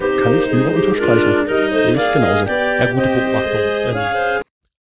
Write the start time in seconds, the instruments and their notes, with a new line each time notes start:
0.00 tuba C4, cello D#4, clarinet G4 C5
0.25 tuba A#3
0.49 tuba G#3, clarinet G#4
0.73 clarinet G4
0.97 cello D4, clarinet F4 A#4
1.44 tuba G3, cello D#4, clarinet A#4 D#5
1.70 tuba A3, clarinet C5
1.94 tuba A#3, cello G#4, clarinet D5 F5
2.19 clarinet D#5
2.45 tuba B3, cello G4, clarinet D5 G5
2.95 tuba C4, clarinet C5 D#5
3.43 tuba G#3, cello G#4
3.91 tuba C#4, clarinet C#5 F5
4.14 clarinet C5